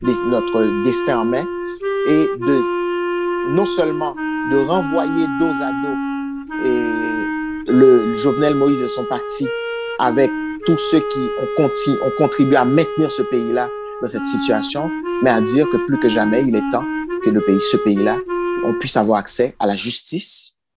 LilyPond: \new Staff \with { instrumentName = "clarinet" } { \time 4/4 \tempo 4 = 102 f'2. g'4 | f'2. dis'4 | cis'2. dis'4~ | dis'4 gis'2. |
ais'4 dis'4 gis'2~ | gis'1 | cis'4 dis'8 f'8 fis'8 f'8 dis'4 | cis'8 dis'8 f'16 fis'16 gis'4 fis'8 f'4 | }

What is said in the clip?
notre destin en main et de non seulement de renvoyer dos à dos le, Jovenel Moïse et son parti avec tous ceux qui ont, ont contribué à maintenir ce pays-là dans cette situation, mais à dire que plus que jamais, il est temps que le pays, ce pays-là, on puisse avoir accès à la justice,